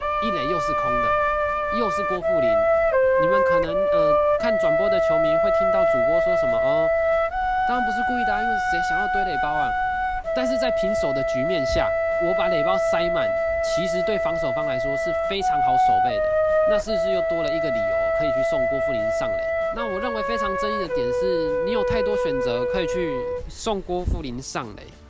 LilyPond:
\new Staff \with { instrumentName = "flute" } { \time 4/4 \tempo 4 = 82 d''2. e''4 | c''4 d''4 e''2~ | e''2 fis''2~ | fis''2 e''2~ |
e''1~ | e''4 fis''4 dis''4 e''4~ | e''2. cis''4~ | cis''8 b'2.~ b'8 | }